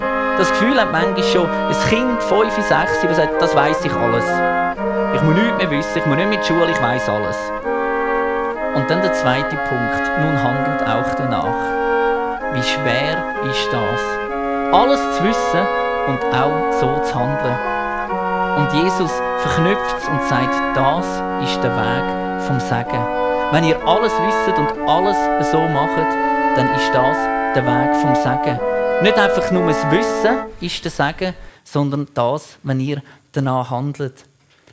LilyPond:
<<
  \new Staff \with { instrumentName = "flute" } { \time 4/4 \tempo 4 = 63 dis''2 c''4 ais'8 c''8 | cis''8 f''8 dis''8 cis''8 c''2 | cis''4 dis''4 f''2 | g''8. fis''16 gis''2 f''4~ |
f''4 fis''4 gis''4 ais''4 | gis''2 fis''2~ | fis''4 a''4 fis''4 a''4~ | a''8 g''8 fis''4 e''2 | }
  \new Staff \with { instrumentName = "oboe" } { \time 4/4 gis'4 ais'4. gis'4 g'8 | gis'4 ais'4 gis'2 | g'4 gis'2. | ais'4 gis'4 c''4 cis''4~ |
cis''2 b'4 ais'4 | dis''4 cis''4 ais'2 | b'4 cis''4 a'2~ | a'2 b'4 a'4 | }
  \new Staff \with { instrumentName = "trombone" } { \time 4/4 c'4 ais8 dis'2~ dis'8 | cis'8 c'8 ais8 dis'2~ dis'8 | cis'4 dis'4 cis'2~ | cis'4 dis'4 gis'2~ |
gis'4 cis'4 dis'8 f'8 fis'4~ | fis'4 f'4 cis'2 | d'4 e'4 d'4 e'8 d'8 | e'4 d'4 b4 cis'4 | }
  \new Staff \with { instrumentName = "bassoon" } { \time 4/4 gis4 g4 gis4 dis4 | f4 g4 gis2 | ais4 c'4 cis'4 c'4 | ais4 c'4 gis4 cis'4 |
b4 ais4 gis4 fis4 | b4 cis'4 fis2 | b4 a4 d'4 cis'4~ | cis'4 d'4 gis4 a4 | }
>>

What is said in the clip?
Das Gefühl hat manchmal schon ein Kind, 5, 6, das sagt, das weiß ich alles. Ich muss nichts mehr wissen, ich muss nicht mit der Schule, ich weiß alles. Und dann der zweite Punkt, nun handelt auch danach. Wie schwer ist das? Alles zu wissen und auch so zu handeln. Und Jesus verknüpft es und sagt, das ist der Weg vom Sagen. Wenn ihr alles wisst und alles so macht, dann ist das der Weg vom Sagen. Nicht einfach nur das Wissen ist das Sagen, sondern das, wenn ihr danach handelt.